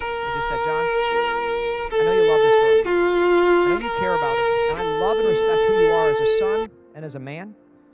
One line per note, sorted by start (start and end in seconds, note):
0.00 1.90 A#4
1.90 2.85 A4
2.85 3.80 F4
3.81 4.76 A#4
4.77 6.66 A4